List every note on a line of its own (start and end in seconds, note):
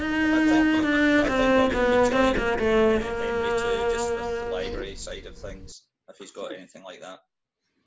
0.00 0.83 D#4
0.83 1.26 D4
1.28 1.70 C4
1.73 2.12 B3
2.12 2.33 C4
2.37 2.58 A#3
2.58 3.00 A3
3.00 4.72 A#3